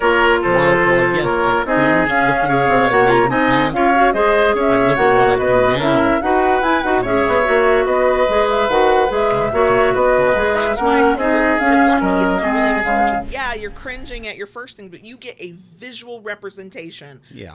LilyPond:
<<
  \new Staff \with { instrumentName = "flute" } { \time 4/4 \tempo 4 = 145 cis''4 c''2 cis''4 | dis''4 f''2 fis''8 ais''8 | gis''4 f''4 dis''4 e''4 | fis''4 dis''4 e''4 fis''4 |
gis''8 fis''8 e''2 dis''4~ | dis''8 e''8 fis''4 e''2 | dis''4. e''8 fis''4 dis''4 | f''4 dis''2 f''4 | }
  \new Staff \with { instrumentName = "oboe" } { \time 4/4 ais'4 a'2 ais'4 | gis'2 cis''2 | dis''4 cis''4 c''4 cis''4~ | cis''4 b'4 ais'4 b'4~ |
b'4 cis''2 b'4~ | b'2. cis''4 | b'2 ais'4 gis'4~ | gis'4 ais'4 gis'2 | }
  \new Staff \with { instrumentName = "clarinet" } { \time 4/4 f'1 | dis'4 cis'4 gis'4 fis'8 f'8 | dis'4 f'8 fis'8 gis'2 | fis'2 e'4 fis'4 |
e'8 fis'8 gis'4 fis'2 | gis'4 fis'4 gis'4 fis'4~ | fis'4 gis'4 cis'4 dis'4 | cis'2 c'4 gis4 | }
  \new Staff \with { instrumentName = "bassoon" } { \time 4/4 ais4 f2 ais4 | c'4 cis'4. c'8 ais4 | c'4 cis'4 gis4 cis'4 | ais4 b4 cis'4 dis'4 |
e'8 dis'8 cis'8 b8 ais4 b4 | gis4 dis4 gis4 ais4 | b4 gis4 ais4 c'4 | cis'4 fis4 gis4 cis4 | }
>>